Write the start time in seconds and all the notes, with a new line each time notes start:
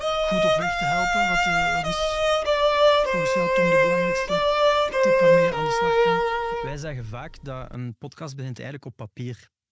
0.00 D#5
0.61 F5
1.83 D#5
2.45 D5
3.05 C5
4.27 D5
4.92 C5
5.51 A#4